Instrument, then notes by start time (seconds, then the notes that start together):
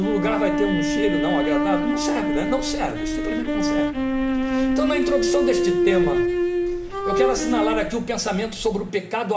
viola
0.00 D4
2.94 D#4
3.45 D4
3.93 C4
4.91 F4
6.90 G4
7.36 D#4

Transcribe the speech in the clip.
No lugar vai ter um cheiro não agradável. Não serve, né? Não serve, simplesmente não serve. Então, na introdução deste tema, eu quero assinalar aqui o pensamento sobre o pecado